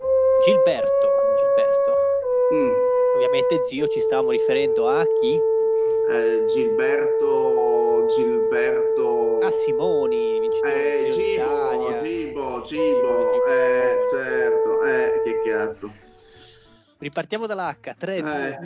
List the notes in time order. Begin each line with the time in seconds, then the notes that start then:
0.00 C5
0.75 C#5
2.22 B4
3.77 A4
12.74 B4
14.26 A4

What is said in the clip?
Gilberto. Gilberto. Mm. Ovviamente zio ci stavamo riferendo a chi? Eh, Gilberto, Gilberto. A Simoni, vincitore Eh, Gibo. Gibo, Gibo, eh, certo, eh, che cazzo. Ripartiamo dalla H, 3, 2, Eh.